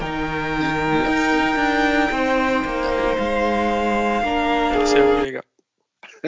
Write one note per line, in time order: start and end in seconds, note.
0.00 1.06 D#3
0.00 4.23 D#4
0.00 2.11 A#4
0.00 3.16 G5
1.06 1.55 D#4
1.55 2.08 D4
2.11 2.63 C4
2.11 4.23 C5
2.64 3.16 A#3
3.17 4.21 G#3
3.17 5.25 F5
4.21 5.25 A#3
4.21 5.25 D4
4.21 4.73 A#4
4.73 5.25 G#4